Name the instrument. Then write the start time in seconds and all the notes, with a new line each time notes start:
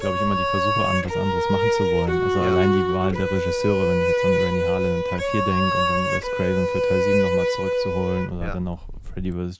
violin
0.00 C#5
1.08 A#4
2.07 F#4
3.14 B4
5.18 C#5
6.23 B4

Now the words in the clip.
glaube ich, immer die Versuche an, was anderes machen zu wollen. Also Ja. allein die Wahl der Regisseure, wenn ich jetzt an Rennie Harlan in Teil 4 denke und dann Wes Craven für Teil 7 nochmal zurückzuholen oder Ja. dann noch Freddy vs.